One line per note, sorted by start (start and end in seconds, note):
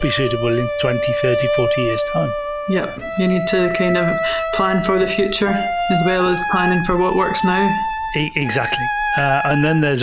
0.00 2.98 D5
3.00 5.43 E5
5.43 6.17 F5
6.17 6.92 G#5
6.95 8.43 A5
8.43 9.92 G#5